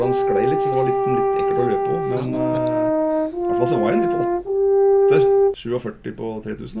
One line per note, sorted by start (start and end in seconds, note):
0.00 2.22 G4
2.24 3.31 D#4
3.31 4.42 F4
4.44 5.54 G4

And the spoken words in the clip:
sklei litt, så det var litt, litt ekkelt å løpe på. Men eh, i hvert fall så var jeg nede på 8, 47 på 3000.